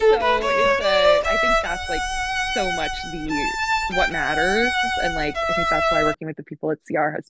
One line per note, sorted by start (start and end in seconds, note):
0.00 0.19 A4
0.20 0.40 B4
0.41 0.80 C#5
0.80 1.21 D5
1.24 1.63 E5
1.63 3.28 F#5
3.29 3.90 A5
3.91 4.11 G5
4.11 5.34 F#5
5.34 6.14 E5